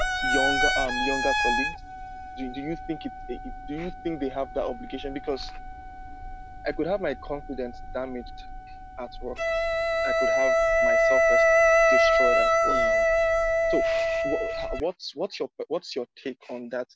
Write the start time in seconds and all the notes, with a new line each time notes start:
0.00 F#5
0.88 G#5
1.74 F#5
9.37 E5